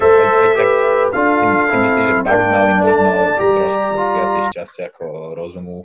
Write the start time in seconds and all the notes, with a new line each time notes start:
0.00 A3 A4 C5 E5
0.55 G4 B4
1.12 D4 F4 A4 F5
1.68 C4 E4
2.25 A#3 D4 D5 G5
2.81 A3 A5
3.37 G3 G4 A#5
3.96 F4